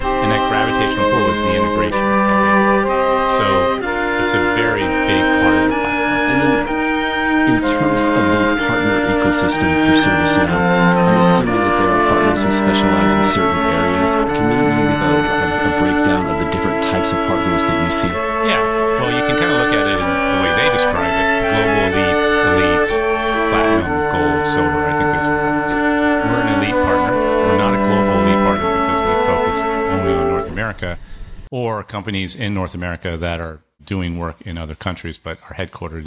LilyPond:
<<
  \new Staff \with { instrumentName = "oboe" } { \time 4/4 \tempo 4 = 63 c''2 d''4 dis''4 | f''4 g''4 gis''4 g''4 | f''2 g''4 f''8 dis''8 | d''4 e''2 fis''4~ |
fis''4 e''2. | fis''4 g''4 a''8 g''16 gis''16 fis''4 | g''4 fis''2.~ | fis''4 e''2. | }
  \new Staff \with { instrumentName = "saxophone" } { \time 4/4 g'4 c''4 b'4 c''4 | ais'1 | c''4 ais'2 a'4 | f'4 ais'4 a'2~ |
a'2. cis''4 | d''2 e''4 d''4 | cis''4 a'2. | b'2 a'4. g'8 | }
  \new Staff \with { instrumentName = "cello" } { \time 4/4 dis'2 g'2 | f'4 dis'4 d'4 dis'4~ | dis'4 d'4 dis'8 d'8 c'4 | d'2 cis'4 d'4~ |
d'4 e'2 a'4~ | a'4 b'4 a'2~ | a'8 e'8 d'2.~ | d'2 cis'8 b8 cis'4 | }
  \new Staff \with { instrumentName = "cello" } { \time 4/4 c'4 gis4 g4 c'4 | d'4 c'4 ais4 dis'4 | gis4 ais4 dis4 f4 | ais8 a8 g4 a4 d4 |
d'4 cis'2 a4 | d'4 cis'8 b8 cis'4 d'4 | a4 d2 d'8 cis'8 | b8 a8 g4 a2 | }
>>